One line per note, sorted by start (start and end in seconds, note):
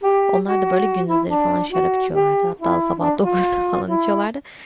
0.01 0.44 G4
0.44 1.06 F#4
1.06 1.27 E4
1.27 1.70 D4
1.70 2.11 F#4
2.11 2.54 G4
2.58 2.97 E4
2.97 3.18 D4
3.21 3.85 F4
3.85 4.27 E4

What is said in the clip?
Onlar da böyle gündüzleri falan şarap içiyorlardı. Hatta sabah 9'da falan içiyorlardı.